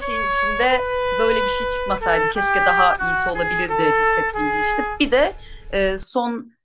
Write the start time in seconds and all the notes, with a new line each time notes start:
0.00 C#5
0.68 B4
2.00 A4
2.34 G4
2.98 F#4
3.34 G#4
3.68 A4
4.33 G#4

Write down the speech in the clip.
şeyin içinde böyle bir şey çıkmasaydı keşke daha iyisi olabilirdi hissettiğim bir işti. Bir de e, son